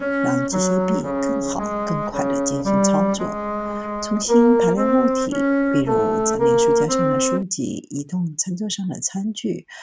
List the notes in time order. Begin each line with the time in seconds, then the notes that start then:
0.00 C#4
0.52 F#3
1.02 C#3
1.58 G#3
2.11 C#3
2.64 G3
3.18 G#3
4.27 A#3
4.76 C4
5.30 C#4
5.86 A3
6.38 A#3
6.87 C4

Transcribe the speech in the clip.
让机械臂更好、更快地进行操作。重新排列物体，比如整理书架上的书籍、移动餐桌上的餐具